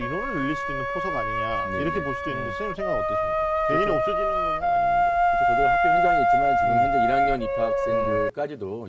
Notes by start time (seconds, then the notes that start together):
0.00 C#5
2.77 D#5
4.60 F5
7.38 C#5